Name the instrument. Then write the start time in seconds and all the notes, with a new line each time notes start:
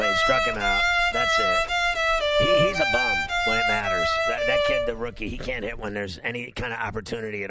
violin
0.00 E5
0.60 F5
1.12 E5
1.68 F5
1.95 E5
2.20 D5
2.74 G5
3.28 F5
3.83 E5
4.37 D5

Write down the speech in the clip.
play. It struck him out. That's it. He he's a bum when it matters. That that kid, the rookie, he can't hit when there's any kind of opportunity at